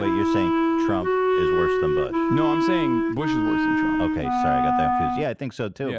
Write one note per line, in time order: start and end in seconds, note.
0.00 1.01 E4
1.01 2.06 F#4
2.09 3.14 E4
3.17 4.19 D#4
4.19 5.23 B3